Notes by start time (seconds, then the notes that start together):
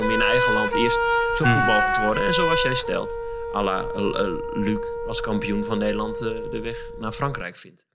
0.00 B4
0.71 A#4
1.41 F#4
2.13 B4
2.83 A#4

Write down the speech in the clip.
Om in eigen land eerst zo Hmm. goed mogelijk te worden. En zoals jij stelt, à la Luc als kampioen van Nederland de weg naar Frankrijk vindt.